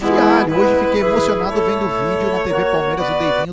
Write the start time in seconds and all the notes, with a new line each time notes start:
0.00 E3 G#3 B3 E4
0.48 G#3 B3 E4 B4
0.98 E3 E4 G#4
1.49 A3 A4 C#5
2.48 A#3 F#4 C#5
2.97 B3 B4 D5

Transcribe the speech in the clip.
Fialho. Hoje fiquei emocionado vendo o vídeo na TV Palmeiras, o Deivinho